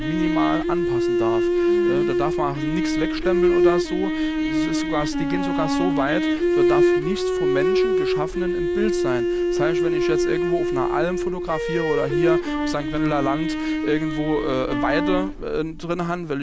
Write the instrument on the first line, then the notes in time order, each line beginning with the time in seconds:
viola
0.00 D#4
0.62 F4
2.55 D#4
3.22 F4
3.84 D#4
5.12 C#4
6.06 D#4
6.39 F4
7.01 F#4
8.33 F4
11.49 A#4
12.10 F4
12.45 D4
12.78 D#4
14.67 D4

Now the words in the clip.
minimal anpassen darf. Mhm. Äh, da darf man also nichts wegstempeln oder so. Es ist sogar, die gehen sogar so weit, da darf nichts vom Menschen geschaffenen im Bild sein. Das heißt, wenn ich jetzt irgendwo auf einer Alm fotografiere oder hier im St. Wendeler Land irgendwo äh, Weide äh, drin habe, weil